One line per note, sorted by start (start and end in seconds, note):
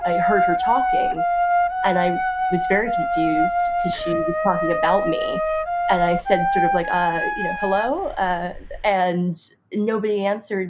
0.00 0.56 F5
0.56 1.13 F#5
1.15 1.68 F5
1.68 2.81 F#5
2.84 3.96 F5
3.96 5.64 D#5
5.64 6.21 F5
6.24 6.81 G5
6.81 7.94 G#5